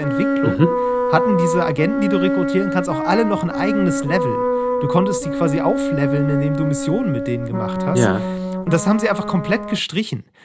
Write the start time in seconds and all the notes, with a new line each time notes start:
0.00 C#4
0.58 B3
1.76 C#4
2.88 D#4
3.48 C#4
4.04 B3
5.20 C#4
7.51 F#3
8.65 G#3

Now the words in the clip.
Entwicklung. Mhm hatten diese Agenten, die du rekrutieren kannst, auch alle noch ein eigenes Level. Du konntest die quasi aufleveln, indem du Missionen mit denen gemacht hast. Ja. Und das haben sie einfach komplett gestrichen,